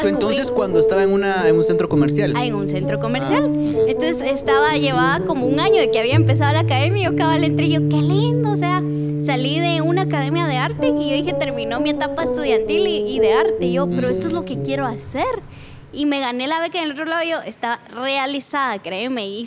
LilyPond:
\new Staff \with { instrumentName = "tuba" } { \time 4/4 \tempo 4 = 128 d'8 cis'8 b8 a8 g4 a4 | d2 cis'4 d'4 | a8 b8 cis'8 a8 d8 e8 fis8 d8 | a4 a,2 d4~ |
d1~ | d2. d'4 | cis'4 d'8 cis'8 b8 a8 gis4 | a4 f4 fis4 cis4 | }